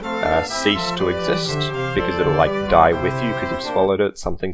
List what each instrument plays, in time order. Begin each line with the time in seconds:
0.00 double bass A3, trombone C4, oboe A4, violin F5
0.23 double bass B3, trombone D4
0.49 double bass C4, trombone E4, oboe G4, violin E5
0.74 double bass F3, trombone F4, oboe A4
0.98 trombone G4, oboe B4, violin D5
1.22 double bass E3
1.46 double bass D3, oboe C5, violin E5
1.70 double bass C3, violin F5
1.92 double bass F3, trombone A4, violin D5
2.21 double bass D3
2.43 double bass G3, trombone G4, oboe B4
2.67 trombone F4
2.90 double bass C3, trombone E4, oboe G4, violin C5
3.39 double bass C4
3.63 double bass A#3, trombone D4